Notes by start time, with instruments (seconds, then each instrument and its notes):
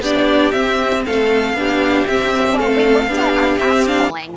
0.00 cello B3, viola D4, violin G4 D5
0.51 viola C4, cello C4, violin E5
1.05 cello A3, violin A4 F5
1.53 cello B3, viola D4, violin G4
2.07 cello C4, viola C4, violin E5
2.58 cello A3, violin A4 F5
3.07 cello B3, viola D4, violin G4
3.58 cello C4, viola C4, violin E5
3.87 viola D4, violin F5